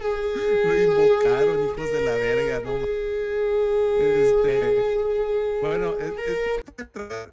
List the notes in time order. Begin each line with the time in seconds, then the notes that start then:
0.00 G#4
1.77 A#4
2.64 G#4
6.17 A#4